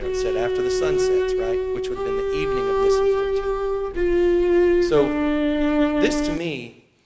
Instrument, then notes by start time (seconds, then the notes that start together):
viola
0.01 F#4
1.95 G4
3.95 F4
4.93 D4